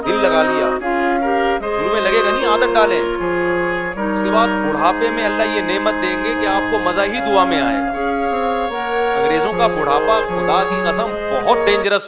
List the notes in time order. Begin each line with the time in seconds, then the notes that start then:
0.00 C4 D#4 G#4 D#5
0.42 F#4
0.79 C#4 F4 G#4 F5
1.20 G4 A#4
1.59 G#3 G#4 C5 D#5
1.99 F#4
2.39 A#3 F4 C#5
2.78 A#4
3.19 F3 G#4
3.94 G3 D#4 A#4
4.74 G#3 G#4 C5
6.34 G#2
7.12 C#3 C#4 F5
7.92 C#4 G#4 C#5
8.30 C4
8.69 A#3 A#4 F#5
9.50 F3 G#4 G#5
9.85 D#3 C5
10.27 F3 C#5
10.69 F#3
11.04 G#3 C5 D#5
11.45 A#3 C#5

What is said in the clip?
دل لگا لیا شروع میں لگے گا نہیں عادت ڈالیں اس کے بعد بڑھاپے میں اللہ یہ نعمت دیں گے کہ آپ کو مزہ ہی دعا میں آئے گا انگریزوں کا بڑھاپا خدا کی قسم بہت ڈینجرس